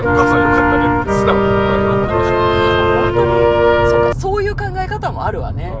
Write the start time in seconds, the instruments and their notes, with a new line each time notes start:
0.00 bassoon A#3, clarinet D4, oboe F4, flute A#4
1.04 bassoon G3, clarinet G4, oboe A#4, flute D#5
2.08 bassoon A3, clarinet F4, oboe C5
3.12 bassoon A#3, oboe A#4, flute D5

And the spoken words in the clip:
お母さんよかったねって素直に僕は喜びましたね。そ あ、こは。本当に？うんそうか、そういう考え方もあるわね。